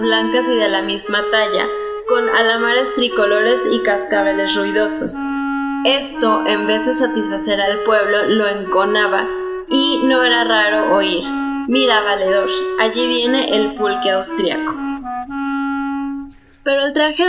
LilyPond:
\new Staff \with { instrumentName = "clarinet" } { \time 4/4 \tempo 4 = 118 e'2 gis'2 | a'4 gis'4 fis'2 | dis'2 cis'2 | dis'2. gis'4~ |
gis'4 fis'2 e'4~ | e'4 dis'4 cis'4 gis'4 | fis'4. e'8 dis'8 cis'8 b4 | e'8 dis'8 cis'8 b8 cis'2 | }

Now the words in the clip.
blancas y de la misma talla, con alamares tricolores y cascabeles ruidosos. Esto, en vez de satisfacer al pueblo, lo enconaba, y no era raro oír Mira, valedor, allí viene el pulque austriaco. Pero el traje